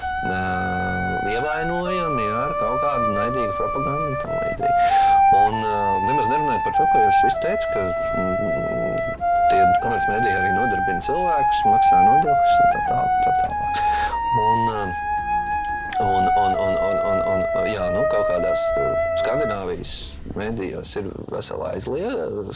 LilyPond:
\new Staff \with { instrumentName = "flute" } { \time 4/4 \tempo 4 = 98 fis''2. d''4~ | d''2. e''8 f''8 | g''4 a''2 g''4 | e''2. f''4 |
g''2 gis''4 g''4 | f''8. gis''16 fis''4 gis''4 ais''4 | gis''2 fis''4 e''4~ | e''4 dis''4 e''2 | }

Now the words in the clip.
ievainojami ar kaut kādu naidīgu propagandu un tam līdzīgi. Un nemaz nerunājot par to, ko jau es teicu, ka tie komercmediji arī nodarbina cilvēkus, maksā nodokļus un tā tālāk. Tā tālāk. Un, uh, Un, un, un, un, un, un jā, nu, kaut kādās Skandinavijas medijos ir vesela aizlieguma.